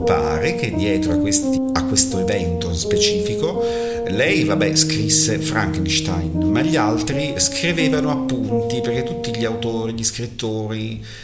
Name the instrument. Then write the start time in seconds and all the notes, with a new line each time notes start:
tuba
0.00 A#3
0.72 D#4
1.06 D4
1.41 C4
2.10 A#3
2.82 G#3
3.54 A#3
4.25 D#3
6.34 D#4
7.10 C#4
7.77 C4
8.47 A#3